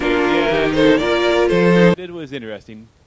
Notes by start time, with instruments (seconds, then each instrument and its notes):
0.00 cello A#3, viola D4, violin F4 A#4
0.50 cello D#3, viola D#4, violin G4
0.73 violin A4 C5
0.97 cello A#3, viola F4, violin A#4 D5
1.48 cello F3, violin A4 C5
1.76 viola D#4